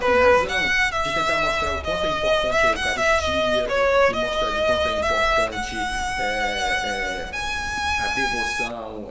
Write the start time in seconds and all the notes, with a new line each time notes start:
0.00 B4
0.49 F#5
0.91 E5
1.83 D#5
2.51 E5
2.75 F#5
2.97 E5
3.20 D#5
3.68 C#5
4.13 D#5
5.02 E5
5.52 F#5
7.32 G#5